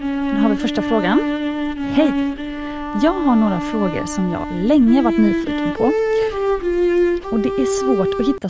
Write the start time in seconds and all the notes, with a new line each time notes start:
0.00 C#4
0.58 D4
1.76 C#4
2.37 D4
4.87 E4
5.45 D4
5.76 A4
6.31 G4
6.60 F4
7.23 G4